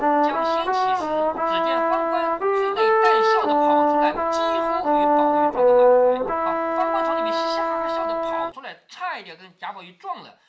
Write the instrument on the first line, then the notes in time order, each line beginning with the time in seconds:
trombone
0.00 D4
0.32 E4
0.66 F#4
1.00 D#4
1.37 E4
2.40 G4
2.76 A4
3.44 D4
4.16 E4
4.83 D4
5.55 B3
6.28 E4